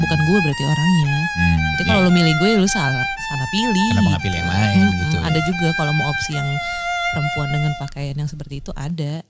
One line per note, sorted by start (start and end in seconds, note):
0.00 0.51 G#5
0.51 1.04 A#5
1.05 1.57 G#5
1.57 2.08 G5
2.08 2.61 F5
2.65 3.16 G5
3.16 4.18 A5
4.18 5.23 G5
5.27 5.51 F5
5.51 6.30 G5
6.32 7.90 F5